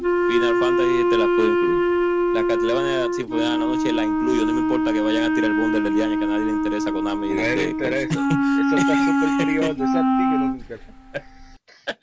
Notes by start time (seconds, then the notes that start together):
0.00 F4
3.27 D#4
8.12 C#4
9.75 C4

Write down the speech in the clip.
Final Fantasy te la puedo incluir. La Castlevania Sinfonía de la Noche la incluyo. No me importa que vayan a tirar el bundle del día que a nadie le interesa Konami. a nadie le interesa. Eso está súper prior, eso a ti que no te interesa.